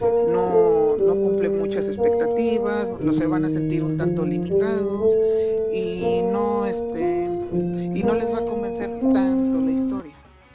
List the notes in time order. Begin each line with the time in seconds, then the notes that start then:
0.00 A#3
0.50 A3
0.97 G3
1.97 A#3
3.00 D#3
4.00 F3
4.50 G3
4.99 A3
6.00 A#3
7.00 F4
7.51 F3
8.02 A#3
9.00 C4